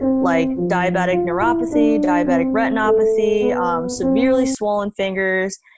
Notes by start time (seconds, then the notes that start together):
0.00 C4
0.56 F3
1.12 F4
1.41 E4
1.72 D4
2.25 C4
2.84 A3
3.41 B3
4.01 C4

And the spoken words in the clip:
like diabetic neuropathy, diabetic retinopathy, um, severely swollen fingers.